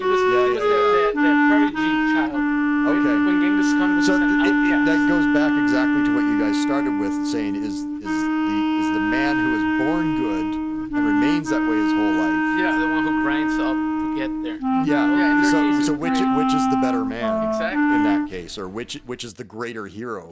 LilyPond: \new Staff \with { instrumentName = "clarinet" } { \time 4/4 \tempo 4 = 105 fis'4 gis'4 d'4 dis'4 | d'1~ | d'1~ | d'2 dis'2~ |
dis'2. d'4 | dis'1~ | dis'4. c'8 d'2 | c'2 a4 d'4 | }